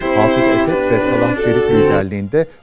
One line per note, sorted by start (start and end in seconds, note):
0.00 0.68 C4
0.00 0.67 E4
0.00 1.33 G4
0.00 0.67 C5
0.67 1.02 B3
0.67 1.68 D4
0.67 1.35 B4
1.03 1.32 C4
1.32 1.66 D4
1.32 2.01 F#4
1.32 2.01 A4
1.69 2.01 D3
1.69 2.01 C4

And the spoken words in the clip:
Hafız Esed ve Salah Cerit liderliğinde